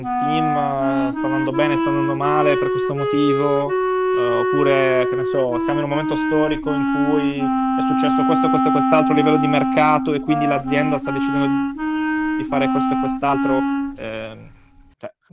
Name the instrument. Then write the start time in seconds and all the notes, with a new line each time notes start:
clarinet
0.00 B3
0.77 C#4
1.12 D#4
1.50 E4
2.19 F#4
2.93 G#4
3.65 F#4
5.47 E4
5.88 D#4
6.62 C#4
7.34 C4
10.25 A#3
10.62 C4
11.01 C#4
11.74 D#4
12.47 C4
13.19 C#4